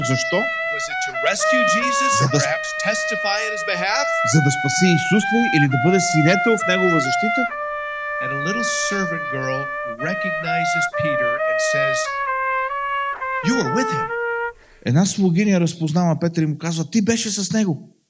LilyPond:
\new Staff \with { instrumentName = "trumpet" } { \time 4/4 \tempo 4 = 132 e''2 fis''8 e''8 dis''4 | cis''4 dis''2.~ | dis''8 e''4 fis''2 g''8~ | g''8 f''2 e''4 f''8~ |
f''8 d''2.~ d''8~ | d''2 dis''4 f''4 | d''4 dis''4. cis''8 c''4 | cis''4 c''8 ais'8 a'4 ais'4 | }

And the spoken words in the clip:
Защо? Was it to rescue Jesus За or да- perhaps testify in his behalf? За да спаси Исус ли или да бъде свидетел в негова защита? And a little servant girl recognizes Peter and says, You were with him. Една слугиня разпознава Петър и му казва, ти беше с него.